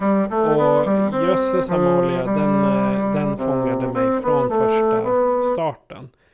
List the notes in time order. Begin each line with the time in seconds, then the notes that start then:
0.00 G3
0.30 A3
0.57 B3
0.84 G3
1.11 C4
1.67 F3
2.25 G3
3.36 C3
3.93 C4
4.22 B3
4.49 A3
5.02 B3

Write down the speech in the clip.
Och Jösses Amalia, den, eh, den fångade mig från första starten.